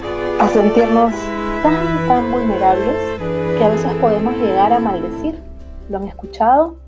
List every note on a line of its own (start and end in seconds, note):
0.00 0.55 B3
0.00 1.08 F4
0.00 0.53 G#4
0.00 1.05 D5
0.53 1.08 A3
0.53 1.05 A4
1.05 1.62 G#3
1.05 3.18 E4
1.05 2.67 B4
1.05 2.11 E5
1.63 2.16 E3
2.15 3.18 A3
2.15 3.18 C5
2.67 3.20 A4
3.18 4.23 E3
3.18 3.70 D4
3.18 4.25 G#4
3.18 3.70 B4
3.70 5.28 C4
3.70 5.30 A4
4.25 5.31 A2
4.25 5.30 E4